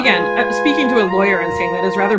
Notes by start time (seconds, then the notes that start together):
0.00 G#3 F4 B4 G#5
1.08 F#3 A#4 A#5